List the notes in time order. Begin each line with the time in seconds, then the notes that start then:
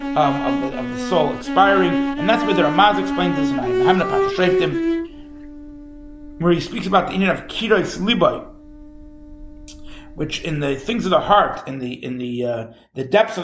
0.00 C#4
0.72 B3
1.45 C#4
2.16 D4
2.89 C#4
3.62 F#4
3.98 G4
4.34 F#4
4.71 E4
5.06 D4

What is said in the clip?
um, of the, of the soul expiring. And that's where the Ramaz explains this in Hamna Pasha Shreiftim, where he speaks about the Indian of kiros liboy, which in the things of the heart, in the, in the, uh, the depths of